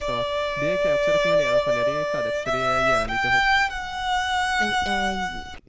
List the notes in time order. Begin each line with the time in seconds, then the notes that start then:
0.00 D5
2.45 E5
3.08 G5
3.70 F#5